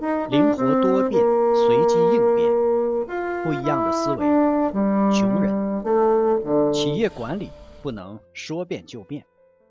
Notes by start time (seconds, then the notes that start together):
0.00 D#4
0.30 D4
0.56 C4
1.11 A#3
3.07 F4
3.63 E4
4.17 D4
4.72 G3
5.83 A3
6.44 D3